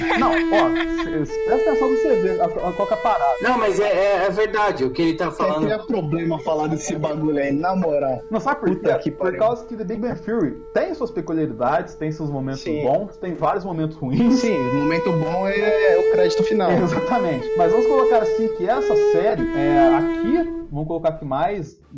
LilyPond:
\new Staff \with { instrumentName = "viola" } { \time 4/4 \tempo 4 = 93 e'2 a'2 | b'2 a'2~ | a'1~ | a'1~ |
a'1~ | a'2 b'2 | a'2 b'4 a'4~ | a'4 gis'4 e'2 | }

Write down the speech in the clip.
Não, ó, presta atenção pra você ver a, a, qual que é a parada. Não, mas é, é, é verdade. O que ele tá falando. criar problema falar desse bagulho aí, na moral. Não sabe por Puta quê? que Por causa que The Big Bang Theory tem suas peculiaridades, tem seus momentos Sim. bons, tem vários momentos ruins. Sim, o momento bom é o crédito final. Exatamente. Mas vamos colocar assim que essa série, é, aqui, vamos colocar aqui mais,